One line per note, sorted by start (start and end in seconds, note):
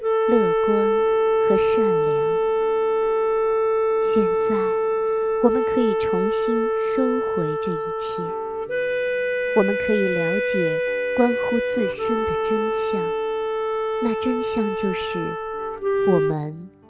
0.00 8.68 A4
8.68 11.96 B4
11.97 15.78 A4
15.81 16.33 G4